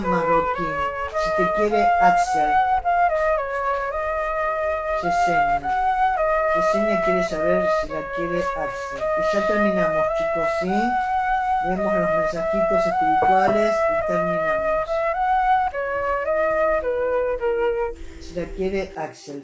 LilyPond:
\new Staff \with { instrumentName = "flute" } { \time 4/4 \tempo 4 = 107 b'4 cis''4 dis''4 f''4 | fis''4 f''8 dis''8 cis''4 dis''4~ | dis''4 f''4 fis''4 dis''4 | e''4 dis''4 cis''2 |
dis''2 e''4 fis''4~ | fis''4 dis''4 e''4 fis''4 | e''4 dis''4. e''8 fis''4 | cis''4 dis''4 b'4 ais'4 | }